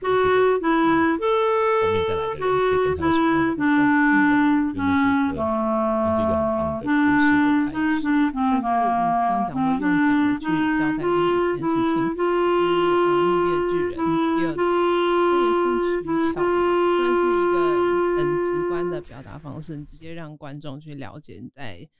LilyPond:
\new Staff \with { instrumentName = "clarinet" } { \time 4/4 \tempo 4 = 101 fis'4 e'4 a'2 | fis'4 e'4 d'2 | cis'4 a2~ a8 d'8~ | d'4 dis'8 d'8 c'8 ais4. |
c'8 d'4 dis'4 f'4 e'8~ | e'8 f'2. e'8~ | e'8 f'2~ f'8 e'8 f'8~ | f'1 | }